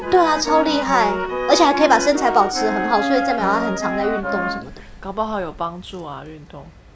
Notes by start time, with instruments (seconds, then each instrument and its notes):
0.00 bassoon G#3, clarinet F4, oboe B4, flute G#5
0.21 clarinet D#4
0.43 bassoon A#3, clarinet C#4, oboe C#5, flute A#5
0.64 bassoon G#3, oboe B4
0.85 bassoon F#3, clarinet F#4, oboe C#5
1.06 oboe A#4
1.28 bassoon B3, oboe D#5, flute G#5
1.68 bassoon C#4, clarinet F4, oboe C#5
1.89 oboe B4
2.10 bassoon D#4, clarinet F#4, oboe A#4, flute F#5
2.51 bassoon C4, clarinet D#4, oboe G#4
2.94 clarinet C#4, bassoon C#4, flute F5
3.37 bassoon F#3, oboe A#4, flute D#5
3.76 bassoon G#3, clarinet C4, oboe G#4
4.01 oboe F#4
4.21 bassoon C#3, clarinet G#3, oboe F4, flute C#5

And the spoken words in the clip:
对啊，超厉害，而且还可以把身材保持很好，所以代表他很常在运动什么的，搞不好有帮助啊，运动。